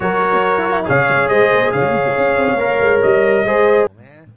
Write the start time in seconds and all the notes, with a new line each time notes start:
0.00 F#3 F#4 A#4 C#5
0.84 C#3 G#4 C#5 F5
1.28 G#3 C5 D#5
1.72 C#3 C#5 F5
2.17 C#4
2.37 C4
2.58 A#3 A#4
2.79 G#3
3.01 G3 D#5
3.44 G#3 G#4 C5